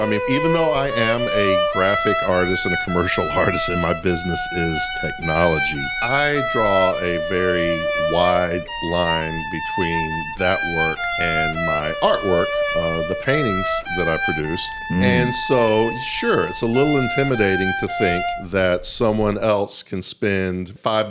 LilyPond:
\new Staff \with { instrumentName = "violin" } { \time 4/4 \tempo 4 = 104 b'4. cis''8 d''4 e''4 | fis''4 e''2 fis''4~ | fis''4 g''4 fis''4 e''4 | d''2. ais''4 |
a''2 g''4 f''4 | e''8 d''2~ d''8 e''4 | g''4 a''2.~ | a''4 f''4 g''4 f''4 | }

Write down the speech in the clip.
I mean, even though I am a graphic artist and a commercial artist and my business is technology, I draw a very wide line between that work and my artwork, uh, the paintings that I produce. And so, sure, it's a little intimidating to think that someone else can spend five